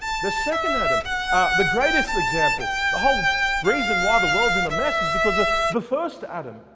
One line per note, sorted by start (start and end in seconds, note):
0.00 0.51 A5
0.51 1.04 E5
1.05 1.80 F#5
1.80 2.06 G5
2.07 2.59 A5
2.60 3.64 G5
3.64 4.68 F5
4.70 5.74 E5